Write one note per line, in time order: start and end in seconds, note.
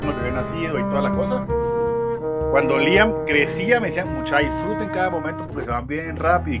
0.01 0.73 G#3
0.73 1.46 G3
1.47 2.19 A#3
2.19 4.02 D#3
4.02 5.48 D#4